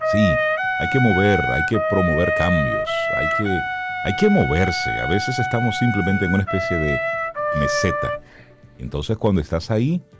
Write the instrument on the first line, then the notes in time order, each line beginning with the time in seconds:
trumpet
0.00 D#5
0.57 F#5
1.73 D#5
2.86 E5
3.44 F#5
6.46 E5
7.35 D5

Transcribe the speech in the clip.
Sí, hay que mover, hay que promover cambios, hay que, hay que moverse. A veces estamos simplemente en una especie de meseta. Entonces cuando estás ahí,